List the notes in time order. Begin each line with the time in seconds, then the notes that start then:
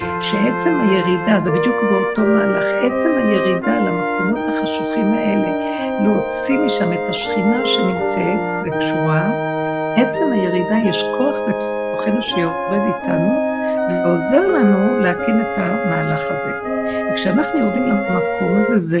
0.00 F3 F4 A4 C5
1.44 A#3 A#4 D5
2.15 G4 A#4 D5
2.21 G3
2.88 C4 C5 D#5
3.61 D4 F4 A#4 F5
4.31 D#4 G5
5.43 D4
5.76 C4 C5
6.14 A#3
6.49 G#3 F5
7.21 A#3 D4 A#4
7.56 G#3 C4
7.97 G3 D4
8.30 F3
8.65 D#3 D#4 G5
10.13 G3 A#5
10.81 G#3 C5 G#5
12.29 C#4 F4 C#5
13.00 C4 D#4 D#5
13.76 F#5
14.44 G#3 G#4 C5
15.16 C#4 C#5 F5
16.62 C4 D#5
17.33 C#4 C#5 F5
17.72 C4
18.03 A#3 A#4
18.43 G#3 C5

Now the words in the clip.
שעצם הירידה, זה בדיוק באותו מהלך, עצם הירידה למקומות החשוכים האלה, להוציא משם את השכינה שנמצאת וקשורה, עצם הירידה, יש כוח בתוכנו שיורד איתנו ועוזר לנו להקים את המהלך הזה. וכשאנחנו יורדים למקום הזה, זה